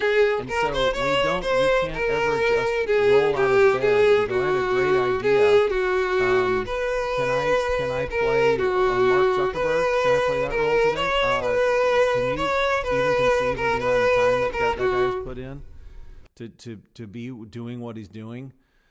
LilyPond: \new Staff \with { instrumentName = "violin" } { \time 4/4 \tempo 4 = 126 gis'4 ais'8 c''8 cis''4 c''4 | ais'2 gis'4 g'4 | gis'4 fis'2 gis'4 | fis'2 b'2~ |
b'4 ais'4 fis'2 | b'2 ais'4 cis''4 | b'2 cis''4 b'4~ | b'8 ais'8 b'4. ais'8 fis'4 | }